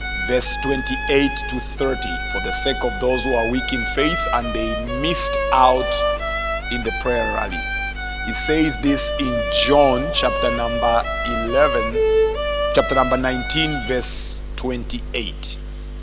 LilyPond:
\new Staff \with { instrumentName = "violin" } { \time 4/4 \tempo 4 = 136 fis''4 gis''2. | fis''2. gis''4 | fis''4 e''4 dis''4 cis''4~ | cis''4 d''4 e''4 fis''8 g''8 |
a''4 g''4 fis''2 | d''2. cis''4 | d''4 e''4 cis''4 a'4 | d''4 e''4 fis''2 | }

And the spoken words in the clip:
verse 28 to 30, for the sake of those who are weak in faith and they missed out in the prayer rally. It says this in John chapter number 11 chapter number 19, verse 28.